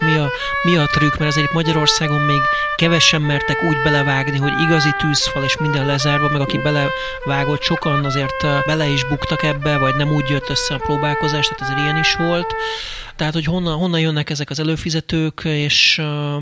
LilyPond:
\new Staff \with { instrumentName = "oboe" } { \time 4/4 \tempo 4 = 150 a'8 b'8 cis''4 d''4 cis''4 | a'4 d''2 cis''4 | a'2. g'4~ | g'4 c''4 ais'8 a'8 d''4 |
c''2 b'4 c''8 d''8 | e''8 c''4. b'4 c''4 | d''4 c''4 b'4 a'4~ | a'4 g'2 a'4 | }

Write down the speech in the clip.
Mi a, mi a trükk? Mert azért Magyarországon még kevesen mertek úgy belevágni, hogy igazi tűzfal és minden lezárva, meg aki belevágott, sokan azért bele is buktak ebbe, vagy nem úgy jött össze a próbálkozás, tehát ez ilyen is volt. Tehát, hogy honnan, honnan jönnek ezek az előfizetők, és,